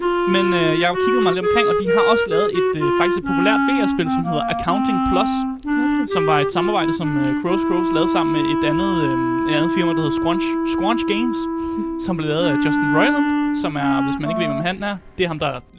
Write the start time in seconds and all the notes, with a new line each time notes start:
0.00 F4
0.90 F#4
1.39 G#4
1.84 A#4
2.28 G#4
2.51 F#4
2.77 F4
3.21 C#4
4.01 C4
4.22 A#3
4.66 C4
5.64 D4
6.07 G4
6.52 F4
6.75 E4
6.98 D4
7.44 E4
12.37 D4
13.74 C#4
14.21 A3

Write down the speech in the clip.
men øh, jeg har kigget mig lidt omkring, og de har også lavet et øh, faktisk et populært VR-spil, som hedder Accounting Plus, Okay. som var et samarbejde, som øh, Crows Crows lavede sammen med et andet, øh, et andet firma, der hedder Squanch, Squanch Games, som blev lavet af Justin Roiland, som er, hvis man ikke ved, hvem han er, det er ham, der